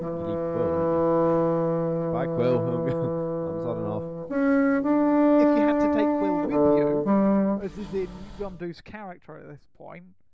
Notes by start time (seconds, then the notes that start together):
0.00 E3
4.29 C#4
4.82 D4
6.49 D3
7.04 G3